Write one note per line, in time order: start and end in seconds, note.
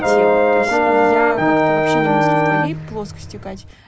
0.00 0.68 G#3
0.00 0.67 D#4
0.00 0.68 C5
0.00 1.35 F5
0.68 1.35 A#3
0.68 1.37 D4
0.68 2.68 A#4
1.36 2.71 D#3
1.36 2.04 D#4
1.36 2.69 G5
2.04 2.70 D4